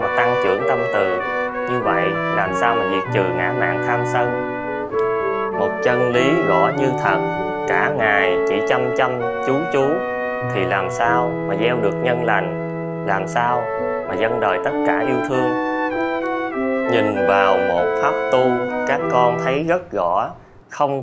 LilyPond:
<<
  \new Staff \with { instrumentName = "trumpet" } { \time 4/4 \tempo 4 = 98 d''4 e''4 d''8 cis''8 d''4 | cis''4 b'2. | cis''4 d''4 e''4 fis''4~ | fis''4 e''2 fis''4 |
dis''4. e''2~ e''8~ | e''1 | fis''8 g''8 a''4 g''8 fis''8 e''4 | g''4 fis''2 e''4 | }
  \new Staff \with { instrumentName = "horn" } { \time 4/4 b'4 cis''4 b'2 | ais'4 fis'2~ fis'8 gis'8 | a'2 g'4 fis'8 g'8 | a'2. cis''4 |
b'1~ | b'2 cis''4 a'4~ | a'4 b'2 c''4 | d''4 c''4 b'2 | }
  \new Staff \with { instrumentName = "trombone" } { \time 4/4 fis'4 g'8 fis'4. g'8 e'8 | cis'4 d'2. | e'4 a8 b8 cis'4 d'4~ | d'4 cis'2 fis'4~ |
fis'2 gis'2~ | gis'2 a'4 e'4 | d'8 e'8 fis'4 e'8 fis'8 g'8 a'8 | b'4 e'4. dis'8 g'4 | }
  \new Staff \with { instrumentName = "tuba" } { \time 4/4 b4 ais4 b4 e4 | fis4 b,2 b4 | a8 g8 fis4 e4 d8 e8 | fis8 g8 a2 ais4 |
b4 b,4 e2~ | e2 a8 b8 cis'4 | d'4 dis'4 e'4 c'4 | b4 a4 b4 e4 | }
>>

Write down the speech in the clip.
mà tăng trưởng tâm từ? Như vậy, làm sao mà diệt trừ ngã mạng tham sân? Một chân lý gõ như thật, cả ngày chỉ chăm chăm chú chú, thì làm sao mà gieo được nhân lành? Làm sao mà dân đời tất cả yêu thương? Nhìn vào một pháp tu, các con thấy rất rõ, không